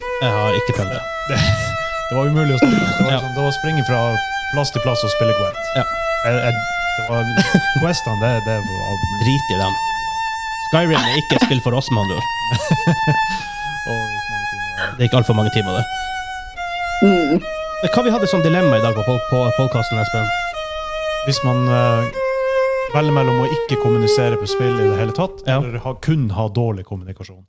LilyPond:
\new Staff \with { instrumentName = "violin" } { \time 4/4 \tempo 4 = 76 b'4 e''2 f''4 | g''2 d''4 e''4 | f''4 g''4 a''2~ | a''2. ais''4 |
a''4 gis''2 fis''4~ | fis''4 f''4 dis''4 cis''4 | dis''4 f''4 dis''4 cis''4 | c''4 ais'4 gis'4 g'4 | }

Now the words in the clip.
Jeg har ikke prøvd det. Det, det var umulig å stoppe. Det var, Ja. liksom, det var å springe fra plass til plass og spille Gwent. Ja. Jeg, jeg, det var, Questene, det, det var Drit i dem. Skyrim er ikke et spill for oss, med andre ord. oh, det gikk mange timer der. Det gikk altfor mange timer der. Mm. Hva vi hadde som dilemma i dag på, på podkasten, Espen? Hvis man uh, velger mellom å ikke kommunisere på spill i det hele tatt, Ja. eller ha, kun ha dårlig kommunikasjon.